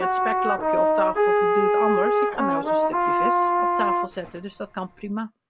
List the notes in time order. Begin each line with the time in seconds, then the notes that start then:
0.00 F#4
0.59 D#4
1.15 G#4
2.36 C#4
2.64 D#4
2.92 F4